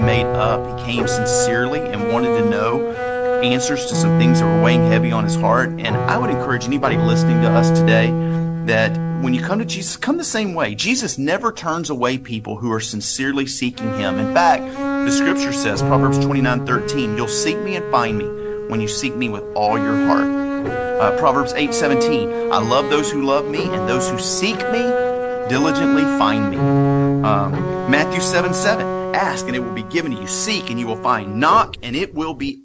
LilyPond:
\new Staff \with { instrumentName = "double bass" } { \time 4/4 \tempo 4 = 61 b,4 b4 ais4 b4 | e2 b,4 e4~ | e2 b2~ | b2 c'4 cis'4 |
cis4 gis2. | cis'4 b4 ais4 gis4 | fis4 b4 cis'4 cis4 | fis1 | }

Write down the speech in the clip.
made up. He came sincerely and wanted to know answers to some things that were weighing heavy on his heart. And I would encourage anybody listening to us today that when you come to Jesus, come the same way. Jesus never turns away people who are sincerely seeking him. In fact, the scripture says, Proverbs 29, 13, you'll seek me and find me when you seek me with all your heart. Uh, Proverbs 8, 17, I love those who love me and those who seek me diligently find me. Um, Matthew 7, 7, ask and it will be given to you. Seek and you will find. Knock and it will be